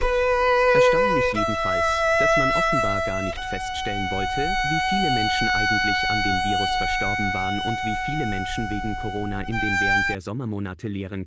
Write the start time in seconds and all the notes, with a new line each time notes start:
0.01 B4
1.35 E5
3.36 F#5
9.51 G5